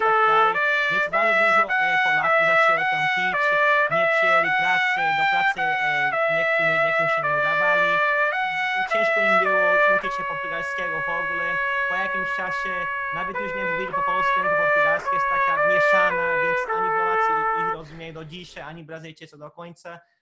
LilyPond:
\new Staff \with { instrumentName = "trumpet" } { \time 4/4 \tempo 4 = 108 a'4 d''4 e''4 fis''4 | e''4 fis''4 d''4 e''4 | fis''4 g''4 fis''4 e''4~ | e''4 d''2 fis''4 |
e''4 d''4 cis''2~ | cis''1 | b'4 cis''4 d''4 cis''4 | d''4 b'4 a'2 | }